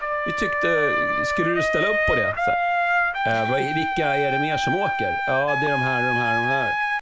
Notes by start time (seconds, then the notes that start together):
0.00 D5
1.54 D#5
2.36 F5
3.14 G5
5.47 G#5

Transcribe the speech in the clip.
vi tyckte, skulle du ställa upp på det? Så här. Eh, vilka är det mer som åker? Ja, det är de här, de här, de här.